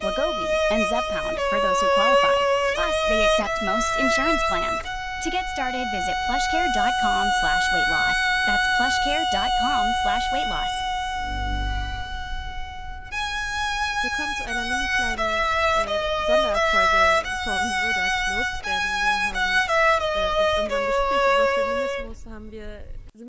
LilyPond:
\new Staff \with { instrumentName = "violin" } { \time 4/4 \tempo 4 = 87 dis''2 cis''2 | dis''4 e''2 fis''4~ | fis''1~ | fis''1~ |
fis''2. gis''4~ | gis''4 fis''4 e''4 dis''4 | e''4 fis''2 gis''4 | fis''8 e''8 dis''4 cis''2 | }